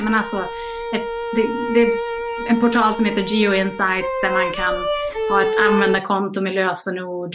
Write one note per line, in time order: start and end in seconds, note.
0.00 3.98 A#4
3.98 4.54 C5
4.54 5.11 D5
5.13 5.98 A4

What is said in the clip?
Men alltså ett, det, det är en portal som heter GeoInsights där man kan ha ett användarkonto med lösenord.